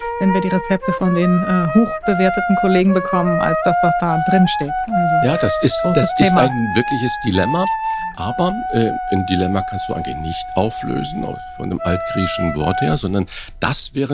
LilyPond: \new Staff \with { instrumentName = "flute" } { \time 4/4 \tempo 4 = 148 ais'2 c''8 cis''8 dis''4~ | dis''4 f''2 cis''4 | dis''4 f''4 fis''4 gis''8 fis''8 | f''4 dis''4 e''4 fis''4 |
gis''2 a''2 | fis''1~ | fis''1~ | fis''4 e''2 fis''4 | }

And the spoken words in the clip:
wenn wir die Rezepte von den äh, hochbewerteten Kollegen bekommen, als das, was da drin steht. Also, ja, das ist, das ist ein wirkliches Dilemma. Aber äh, ein Dilemma kannst du eigentlich nicht auflösen von einem altgriechischen Wort her, sondern das wäre